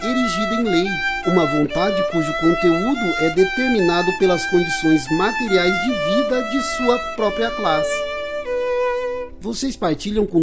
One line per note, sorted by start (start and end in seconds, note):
0.00 0.63 E5
0.65 0.84 F5
0.84 1.22 G5
1.22 1.65 E5
1.69 2.10 D5
2.10 2.93 E5
2.93 3.36 F5
3.37 3.78 G5
3.78 4.20 A5
4.20 5.04 G5
5.06 5.47 A5
5.47 5.88 F5
5.88 6.30 D5
6.33 7.18 E5
7.18 8.45 D5
8.45 9.29 B4